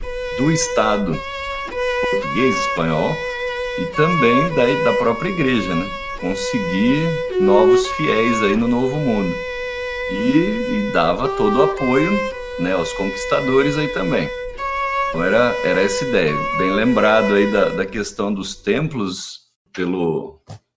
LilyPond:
\new Staff \with { instrumentName = "viola" } { \time 4/4 \tempo 4 = 107 b'2 cis''4 b'4 | cis''4 b'2 cis''4 | b'4 cis''2 b'4~ | b'4 fis'4 cis''4~ cis''16 b'8.~ |
b'1 | g'4 c''4 b'2~ | b'2 cis''4 b'4~ | b'4 cis''4 b'2 | }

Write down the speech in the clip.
do Estado português, espanhol, e também da, da própria igreja, né? Conseguir novos fiéis aí no Novo Mundo. E, e dava todo o apoio né, aos conquistadores aí também. Então era, era essa ideia. Bem lembrado aí da, da questão dos templos pelo.